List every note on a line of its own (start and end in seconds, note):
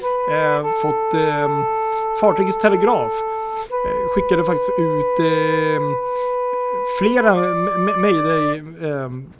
0.00 0.60 B4
0.60 3.67 A4
3.69 7.34 B4
7.34 8.56 D5